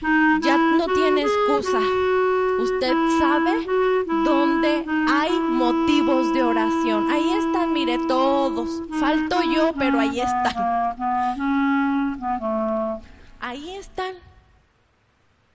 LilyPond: \new Staff \with { instrumentName = "clarinet" } { \time 4/4 \tempo 4 = 148 dis'4 e'4 fis'4 gis'4 | fis'2. e'4~ | e'4 fis'4 e'2 | dis'4 e'2.~ |
e'1~ | e'2 dis'4 e'4 | cis'4 b4 ais4 b4 | cis'2 b8 a4. | }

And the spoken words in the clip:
Ya no tiene excusa. Usted sabe dónde hay motivos de oración. Ahí están, mire, todos. Falto yo, pero ahí están. Ahí están